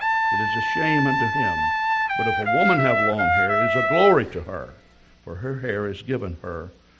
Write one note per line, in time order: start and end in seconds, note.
0.00 2.08 A5
2.08 2.44 G5
2.45 2.77 F5
2.77 3.12 E5
3.17 3.48 F5
3.48 4.18 E5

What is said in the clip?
it is a shame unto him? But if a woman have long hair, it is a glory to her, for her hair is given her